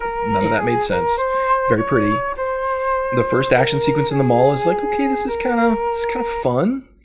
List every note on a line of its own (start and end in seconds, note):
0.00 0.57 A#4
0.57 0.87 G#4
0.90 1.17 A#4
1.17 1.75 C5
1.76 2.35 C#5
2.36 3.54 C5
3.55 4.10 A#4
4.10 5.27 G#4
5.27 6.43 A#4